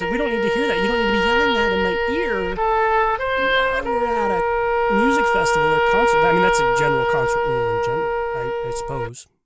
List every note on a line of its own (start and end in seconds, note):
0.00 2.55 A#4
2.56 3.18 A4
3.18 3.82 C5
3.84 9.09 A#4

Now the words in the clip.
Like we don't need to hear that. You don't need to be yelling that in my ear while we're at a music festival or concert. I mean, that's a general concert rule in general, I, I suppose.